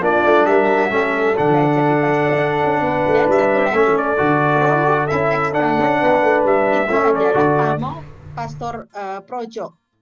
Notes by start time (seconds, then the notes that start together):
0.00 A#3 D4 F4 D5
0.24 A3
0.45 G3 A#4 E5
0.89 A3 C#4 A4
1.35 D3 D4 F#5
2.29 D4
2.64 C#4
2.81 B3 B4
3.06 A3
3.28 G3 E5
3.72 A3 C#4 A4
3.97 D5
4.17 D3 F#4
5.07 C#4 E4 E5
5.52 D4 F#5
5.79 C#4
5.99 B3 B4
6.22 A3
6.44 G3 E5
6.88 A3 C#4 A4
7.15 D5
7.33 D3 F#4